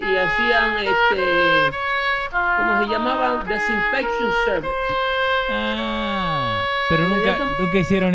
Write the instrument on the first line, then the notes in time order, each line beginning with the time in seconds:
oboe
0.01 G#4
0.85 A#4
1.17 C5
1.71 C#5
2.32 F4
2.86 D#4
3.46 G#4
4.01 A#4
4.62 C5
5.76 C#5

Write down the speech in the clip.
y hacían este, ¿cómo se llamaban? Disinfection Service. Ah, pero nunca, nunca hicieron